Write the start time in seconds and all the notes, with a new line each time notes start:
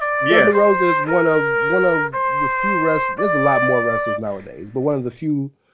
0.00 D5
0.53 C5
1.07 A#4
2.12 C5
3.17 D5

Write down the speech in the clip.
yes. Thunder Rosa is one of one of the few wrestlers. There's a lot more wrestlers nowadays, but one of the few